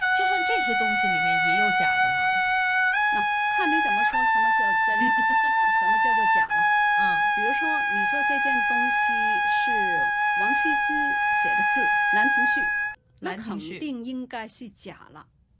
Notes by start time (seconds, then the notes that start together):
0.00 F#5
2.93 G#5
4.12 A5
6.49 G#5